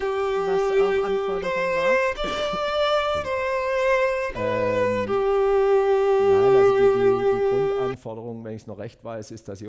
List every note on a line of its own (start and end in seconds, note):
0.00 1.42 G4
1.42 2.15 C5
2.16 3.24 D5
3.24 4.32 C5
4.35 5.06 B4
5.06 7.94 G4